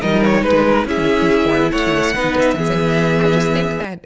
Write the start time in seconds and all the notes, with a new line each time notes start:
0.00 G3 D#4 A#4 D#5
0.24 C#5
0.41 G#3 B4
0.65 A#4
0.85 C#4 E4 G#4 E5
1.50 B3
1.71 A3 C#5 F#5
2.13 B3 D#4 B4
2.38 E5
2.55 E3 B3 G#4